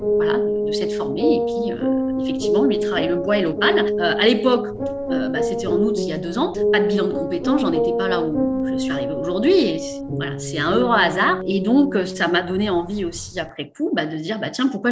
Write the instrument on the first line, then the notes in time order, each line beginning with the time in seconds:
tuba
0.00 G#3
1.19 A#3
1.80 C4
2.41 G#3
2.96 C#4
3.55 G#3
4.79 C#4
5.07 C4
5.35 A#3
5.66 G#3
5.94 F#3
6.54 G#3
7.12 C#4
7.43 C4
7.73 A#3
8.34 C4
8.92 C#4
10.09 C#3
10.68 F#3